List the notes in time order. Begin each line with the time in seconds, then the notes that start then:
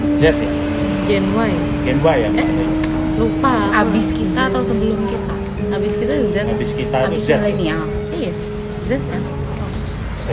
0.00 D4
2.19 D#4
4.45 G3
5.57 G#3
8.88 C#3